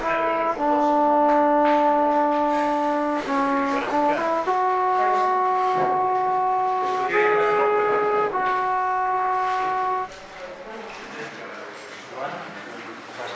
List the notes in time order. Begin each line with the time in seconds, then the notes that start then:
0.00 E4
0.57 D4
3.26 C#4
3.90 D4
4.16 E4
4.46 F#4
7.12 G#4
8.32 F#4